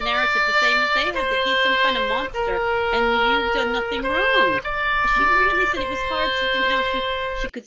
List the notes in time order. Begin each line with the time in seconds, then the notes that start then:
0.00 D5
1.13 C5
2.33 A#4
4.03 C5
4.64 D5
5.75 C5